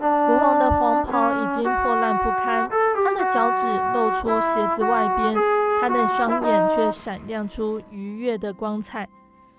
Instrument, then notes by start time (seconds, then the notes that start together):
trombone
0.00 D4
1.11 C#4
1.64 F#4
2.71 A4
2.95 G4
3.18 F#4
4.27 E4
4.80 F#4
5.34 G#4
5.87 F#4
6.28 E4
6.42 D#4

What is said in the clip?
国王的黄袍已经破烂不堪，他的脚趾露出鞋子外边，他的双眼却闪亮出愉悦的光彩。